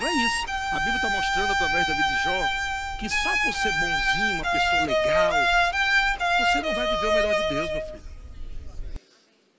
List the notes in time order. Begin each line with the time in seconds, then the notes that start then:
0.00 A#5
0.47 G5
3.10 G#5
3.54 G5
4.43 F5
4.88 D#5
5.30 F5
5.72 G5
6.19 F5
6.62 D#5